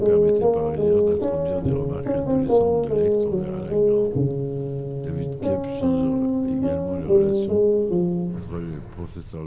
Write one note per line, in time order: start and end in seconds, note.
0.00 0.41 G#3
0.41 0.77 A#3
0.77 1.18 G#3
1.21 1.62 C#4
1.64 2.05 C#3
2.05 2.26 C#4
2.26 2.47 C4
2.48 2.89 A#3
2.89 3.30 G#3
3.30 3.70 F#3
3.70 4.11 G#3
4.15 5.40 C#3
5.42 5.80 C#4
5.80 6.61 C4
6.61 7.03 C#4
7.07 7.48 G3
7.48 7.90 G#3
7.90 8.31 F3